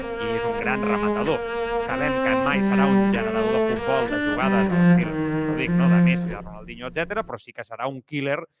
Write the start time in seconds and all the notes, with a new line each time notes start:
0.00 A#3
0.62 G#3
1.29 A#3
1.89 C4
2.51 G3
3.16 A3
3.76 A#3
4.09 D4
4.41 G3
4.70 F3
5.02 D#3
5.67 F3